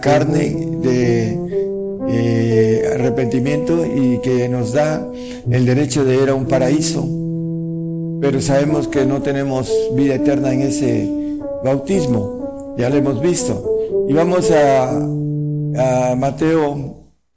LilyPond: \new Staff \with { instrumentName = "tuba" } { \time 4/4 \tempo 4 = 121 c8 d8 e4 f4 g4 | c'4 a4 ais4 b4~ | b2. b,4~ | b,4 e2.~ |
e4. e'8 d'8 cis'4 a8~ | a8 d'2~ d'8 cis'4 | b4 cis'4 d'8 cis'8 b8 a8 | g4 a4 d2 | }